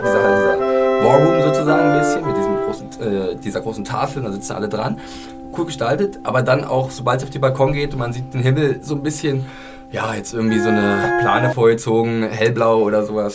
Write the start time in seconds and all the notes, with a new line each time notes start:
0.00 B3 G4 D5 G5
0.56 C4 C5 E5
1.64 D4 F4 B4 F5
1.95 A4
2.19 E4 G4 G5
2.76 C4 C5
10.46 F4 G#5
11.31 D#4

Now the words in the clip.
Dieser halt dieser War Room sozusagen ein bisschen mit diesem großen, äh, dieser großen Tafel, und da sitzen alle dran. Cool gestaltet, aber dann auch, sobald es auf den Balkon geht und man sieht den Himmel so ein bisschen, ja, jetzt irgendwie so eine Plane vorgezogen, hellblau oder sowas.